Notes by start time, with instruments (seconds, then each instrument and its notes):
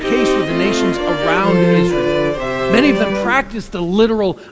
0.00 cello C4, viola D#4, violin G4 D#5
0.47 cello A3, viola C4, violin F4
0.94 cello A#3, viola D4, violin D5
1.19 viola D#4, violin G4
1.39 cello F3, viola F4, violin A4 C5
1.90 cello D3, violin B4 D5
2.32 cello C3, viola G4, violin C5
2.39 violin E5
2.83 cello G3, violin D5
3.08 violin B4
3.22 viola F4